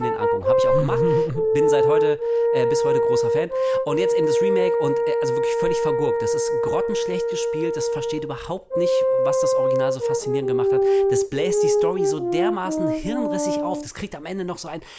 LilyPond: \new Staff \with { instrumentName = "horn" } { \time 4/4 \tempo 4 = 138 a'8 ais'8 c''4 ais'4 a'4~ | a'4 ais'2. | c''4 ais'2.~ | ais'1~ |
ais'1 | c''2. ais'8 gis'8 | g'2 gis'4. g'8 | f'4 dis'4 d'2 | }